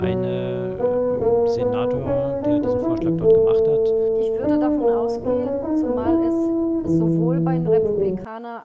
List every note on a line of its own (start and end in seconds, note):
0.00 0.79 F#3
0.79 1.19 B3
1.20 1.59 A#3
1.59 1.99 B3
2.05 2.42 C#4
2.42 2.62 D4
2.63 2.82 B3
2.82 2.99 E4
2.99 3.20 E3
3.22 4.42 A3
4.43 4.80 D4
4.80 5.21 A#3
5.24 5.44 B3
5.44 5.62 C#4
5.62 5.83 D#4
5.83 6.03 B3
6.04 6.85 E4
6.85 7.65 E3
7.65 7.83 A3
7.83 7.93 G#3
7.96 8.04 G3
8.04 8.24 F#3